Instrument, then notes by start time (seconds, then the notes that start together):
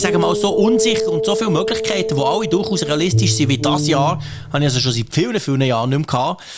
tuba
0.00 G#3
0.48 A3
3.11 A2
3.58 D3